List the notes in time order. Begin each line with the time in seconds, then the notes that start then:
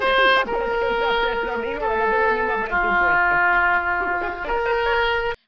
0.00 C5
0.46 A#4
1.80 A4
2.69 F4
4.46 A#4